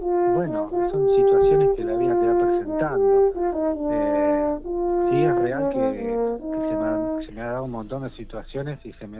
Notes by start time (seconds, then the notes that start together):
0.00 F4
0.45 D#4
0.71 F4
0.90 G4
1.78 F4
2.65 D#4
2.89 G4
3.35 F4
3.53 D#4
3.74 D4
4.64 F4
5.52 C#4
5.72 C4
5.95 A#3
6.39 D#4